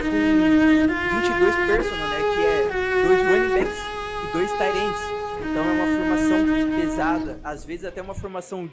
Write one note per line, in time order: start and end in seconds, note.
0.00 0.88 D#4
0.88 1.79 F4
1.80 2.69 G#4
2.69 3.60 F#4
3.62 5.42 G#4
5.42 7.24 D#4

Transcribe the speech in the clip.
com 22 personal, né? Que é dois running backs e dois tight ends. Então é uma formação pesada, às vezes até uma formação